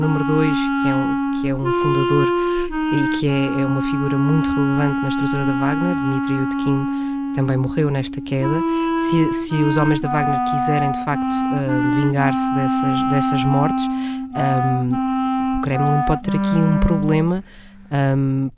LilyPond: \new Staff \with { instrumentName = "clarinet" } { \time 4/4 \tempo 4 = 111 cis'2. f'4~ | f'4 dis'4 cis'2~ | cis'1~ | cis'2.~ cis'8 e'8~ |
e'4. dis'4 b4.~ | b8 c'4 d'4 c'4.~ | c'2~ c'8 b4 c'8~ | c'4 b4 g2 | }